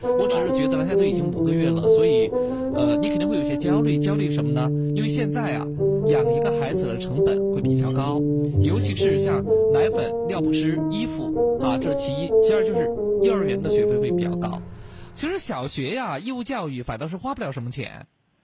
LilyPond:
\new Staff \with { instrumentName = "tuba" } { \time 4/4 \tempo 4 = 132 b4 c'4 g8 f8 e4 | a4 b8 c'8 d'2 | d1~ | d8. g8 a8 ais4 fis4 g16~ |
g8. c4 d4 g,4 g16~ | g8. a4 ais4 dis4 dis'16~ | dis'4 ais8 c'8 cis'4 a4 | ais8 gis8 g4 gis4 f4 | }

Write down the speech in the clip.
我只是觉得呢，现在都已经五个月了，所以，呃，你肯定会有些焦虑。焦虑什么呢？因为现在啊，养一个孩子的成本会比较高，尤其是像奶粉、尿不湿、衣服，哈，这是其一。其二就是幼儿园的学费会比较高。其实小学呀，义务教育反倒是花不了什么钱，